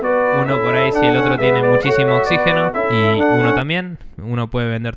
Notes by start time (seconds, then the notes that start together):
0.00 B3 F#4 B4 D5
0.45 C#4 E4 A4 E5
0.91 D4 F#5
1.15 C#4
1.36 G#3 B3 B4 E5
1.61 D5
1.82 A3 F#4 C#5 F#5
2.06 E5
2.25 B3 B4 D5
2.73 C#4 E4 A4 E5
3.15 D4 F#5
3.39 C#4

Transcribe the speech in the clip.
uno por ahí, si el otro tiene muchísimo oxígeno y uno también, uno puede vender